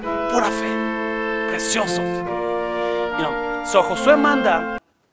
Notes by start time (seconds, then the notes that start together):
0.00 G#3 E4 B4 E5
0.43 A3 A4 C5
1.81 F3 F4
2.26 A#3 A#4 D5
3.08 D4 F5
3.93 A3 C4 C5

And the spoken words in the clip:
pura fe, preciosos. You know, so Josué manda